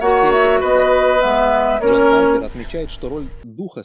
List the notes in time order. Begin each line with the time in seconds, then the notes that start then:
0.00 A#3 F#4 C#5 F#5
0.31 E5
0.60 B3 B4 D#5
1.18 G#3 B3 E5
1.79 A#3 C#4 A#4 C#5